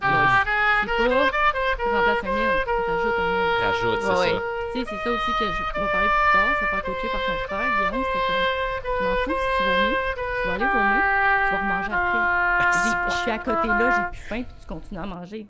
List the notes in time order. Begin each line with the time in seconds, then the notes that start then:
0.01 G4
0.45 G#4
0.86 A#4
1.10 C5
1.32 D5
1.53 C5
1.78 A#4
2.25 C5
2.66 A#4
4.85 D#5
5.73 D5
6.83 C5
7.48 D5
7.92 C5
8.84 B4
9.27 C5
10.16 B4
10.59 G4
11.90 F4
13.46 E4
13.66 F4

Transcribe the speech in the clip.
Mhm. Nice. Puis c'est pas remplace un meal, rajoute un meal. Rajoute, c'est ça. Puis tu sais, c'est ça aussi que je vais parler plus tard, se faire coacher par son frère, Guillaume, c'était comme, je m'en fous si tu vomis, tu vas aller vomir, puis tu vas remanger après. Je suis à côté là, j'ai plus faim, puis tu continues à manger.